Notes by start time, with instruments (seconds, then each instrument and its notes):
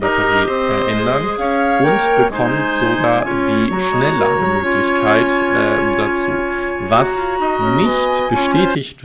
0.00 bassoon D#4, clarinet G4, oboe A#4, flute D#5
0.46 bassoon C4, oboe C5
0.90 bassoon G#3, clarinet G#4
1.37 bassoon C#4, oboe C#5, flute F5
1.83 bassoon A#3, clarinet A#4, flute G5
2.29 bassoon G#3, clarinet D#4, oboe C5, flute G#5
3.22 bassoon C#4, clarinet F4, oboe C#5
3.70 bassoon F#3, clarinet F#4, flute A#5
3.90 bassoon G#3
4.17 bassoon A#3
4.39 bassoon F#3
4.58 bassoon C#4, clarinet F4, flute G#5
6.92 clarinet F#4, bassoon F#4, flute A#5
7.15 bassoon F4
7.39 bassoon D#4, oboe D#5
7.61 bassoon C#4
7.83 bassoon B3, flute G#5
8.31 bassoon C#4, clarinet F4, oboe C#5
8.55 oboe C5